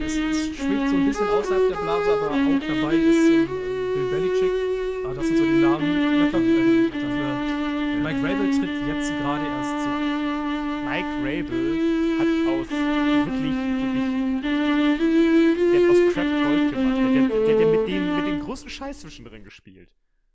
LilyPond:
\new Staff \with { instrumentName = "viola" } { \time 4/4 \tempo 4 = 104 dis'4 cis'4 gis'8 fis'8 gis'4 | cis'8 dis'8 e'4 fis'2~ | fis'4 e'4 d'4 e'4 | d'2 cis'4 d'4~ |
d'1 | e'2 d'4 c'4~ | c'4 d'4 e'4 f'4 | d'4 c'4 a4 d'4 | }